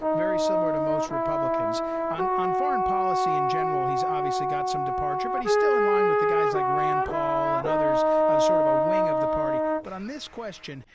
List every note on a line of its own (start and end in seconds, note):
0.00 1.09 D#4
1.09 2.18 E4
2.18 5.44 F#4
5.44 6.54 G#4
6.54 7.08 F#4
7.10 7.64 E4
7.65 9.83 D#4